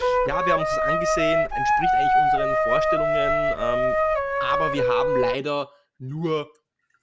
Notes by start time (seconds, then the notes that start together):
0.00 B4
0.30 C#5
0.58 D#5
1.17 E5
1.51 G#5
1.80 F#5
2.37 D#5
2.96 E5
3.56 D#5
4.15 C#5
4.76 B4